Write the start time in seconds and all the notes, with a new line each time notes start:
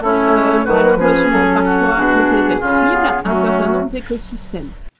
0.00 A3 C#4 E4 C#5
0.64 D#3 F#3 F#4 B4
0.96 F3 C#4 G#4
1.31 F#3 A4
1.65 F#4
1.95 B2 D4 G#4
2.60 C#3 C#4 F4
2.90 B3
3.22 F#3 A3 C#4 F#4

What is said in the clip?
malheureusement parfois irréversible un certain nombre d'écosystèmes